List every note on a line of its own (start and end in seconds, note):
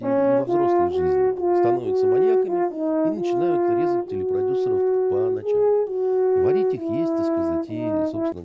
0.01 0.46 C#4
0.47 0.90 F4
0.90 1.35 F#4
1.36 1.81 F4
1.82 2.48 F#4
2.48 2.70 F4
2.70 3.15 D#4
3.16 4.06 F4
4.06 5.42 F#4
5.42 5.86 G#4
5.86 6.76 F#4
6.76 7.66 E4
7.68 8.12 D#4
8.12 8.32 E4